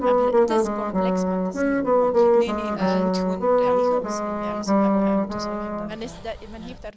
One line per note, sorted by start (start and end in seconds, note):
0.00 0.31 B3
0.31 0.46 A#3
0.48 0.63 A3
0.63 0.92 G#3
0.92 1.53 F#3
1.53 1.84 C#4
1.84 2.12 B3
2.12 2.43 A#3
2.47 2.78 G#3
2.79 3.39 F#3
3.39 4.01 B3
4.03 4.64 G#3
4.65 5.27 G3
5.28 5.90 G#3